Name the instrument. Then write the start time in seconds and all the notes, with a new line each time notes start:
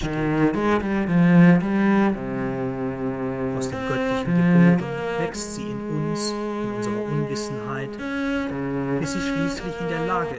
cello
0.02 D#3
0.54 G#3
0.81 G3
1.07 F3
1.61 G3
2.14 C3
3.72 C4
4.26 F3
4.79 A#3
5.33 G#3
7.98 C#4
8.50 C#3
9.02 C#4
9.59 A#3